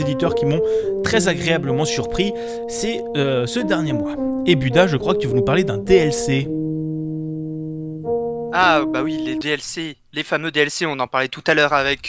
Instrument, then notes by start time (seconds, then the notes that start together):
tuba
0.00 C4
0.29 A#3
0.55 A3
0.82 G3
1.11 F3
1.65 A#3
3.59 D#4
3.88 D4
4.15 C4
4.70 A#3
4.99 G#3
5.29 G3
5.87 A#3
6.41 D#3
8.04 A#3
8.61 D#4